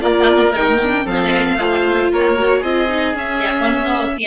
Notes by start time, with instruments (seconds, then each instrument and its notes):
0.00 bassoon A#3, viola F4, oboe A#4, violin D5
0.53 bassoon D#3, viola D#4, violin G5
0.82 viola D4
1.04 bassoon F3, viola C4, oboe A4, violin F5
1.57 bassoon A3, viola F4, oboe C5
2.12 bassoon A#3, oboe A#4, violin C#5
2.36 viola F#4
2.58 bassoon C4, viola F4, oboe G#4, violin D#5
2.88 viola D#4
3.14 viola C#4, bassoon C#4, violin E5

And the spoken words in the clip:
pasando? Pero uno nunca debe de bajar los estándares. Ya cuando, si